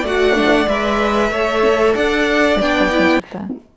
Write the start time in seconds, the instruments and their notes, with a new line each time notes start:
0.00 cello A3, viola F#4, violin D5
0.06 violin F#5
0.34 viola D4
0.67 cello G#3, viola B4, violin E5
1.31 cello A3, viola A4, violin C#5
1.94 cello D4, violin D5 F#5
2.59 cello B3, viola D4, violin G5
2.90 viola E4